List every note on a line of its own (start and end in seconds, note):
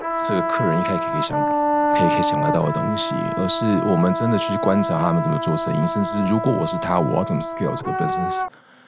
0.00 1.30 E4
1.30 2.61 D4
2.61 7.83 E4
7.84 8.48 F#4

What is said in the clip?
这个客人一开始可以想。可以可以想得到的东西，而是我们真的去观察他们怎么做生意，甚至如果我是他，我要怎么 scale 这个 business？